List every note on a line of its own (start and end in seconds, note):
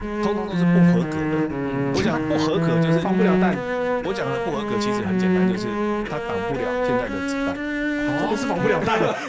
0.00 0.51 G#3
0.51 1.01 F3
1.01 1.50 D#3
1.50 2.00 C#3
2.03 2.53 D#3
2.54 3.02 E3
3.02 3.52 F#3
3.54 4.04 B3
4.05 4.52 A#3
4.52 5.03 G#3
5.04 5.54 F#3
5.55 6.05 G#3
6.07 6.55 A#3
6.55 7.05 B3
7.07 7.55 C#4
7.55 8.31 D4
8.32 8.56 C#4
8.56 8.81 B3
8.83 9.08 A3